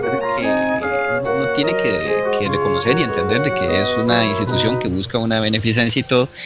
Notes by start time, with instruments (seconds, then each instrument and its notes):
0.00 tuba A#3, trombone F#4, horn C#5, trumpet F#5
0.20 trombone F4, trumpet A#5
0.39 tuba C4, trombone D#4, horn D#5, trumpet G#5
0.80 tuba C#4, trombone G#4, horn C#5, trumpet F5
1.24 tuba A#3, trombone F#4, trumpet F#5
1.61 tuba F#3, trombone A#4, trumpet D#5
2.04 tuba G#3, trombone G#4, horn C5
2.24 trombone F#4
2.44 tuba C#3, trombone F4, horn G#4, trumpet C#5
2.83 tuba F#3, trombone F#4, horn A#4
3.06 tuba G#3, horn B4
3.26 tuba A#3, horn C#5, trumpet F#5
3.48 tuba F#3
3.66 tuba B3, trumpet D#5
3.86 horn B4
4.07 tuba F#3, trombone E4, trumpet C#5
4.26 horn A#4
4.46 tuba B2, trombone D#4, horn F#4, trumpet B4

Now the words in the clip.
que uno, tiene que, reconocer y entender de que es una institución que busca una beneficencia y todo